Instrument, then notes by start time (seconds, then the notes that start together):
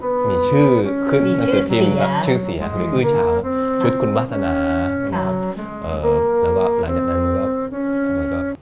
bassoon
0.00 B3
0.82 C#4
1.68 F#3
2.59 G#3
3.01 A#3
3.42 C4
4.29 C#4
5.12 F#3
5.56 G#3
6.02 A#3
6.86 C4
7.70 C#4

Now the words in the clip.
มีชื่อขึ้นมีหนังชื่สืออพิมพ์เสียครับชื่อเสียหรืออมอื้อฉาวชุดคุณวาสนาใช่ไหมค่ะครับเออแล้วก็หลังจากนั้นมันก็มันก็